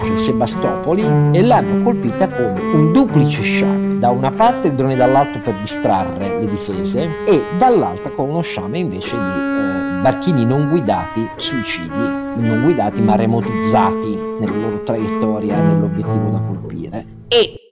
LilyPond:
\new Staff \with { instrumentName = "double bass" } { \time 4/4 \tempo 4 = 116 a4 fis4 d4 g4 | c'8 b8 a4 d8 g4.~ | g8 c'4 d'4 dis'8 d'8 c'8 | ais8 gis8 g8 gis2~ gis8~ |
gis4. cis'2~ cis'8~ | cis'4 dis'4 e'4 cis'4 | d'4 g4 a2 | gis4 a4 e4 a,4 | }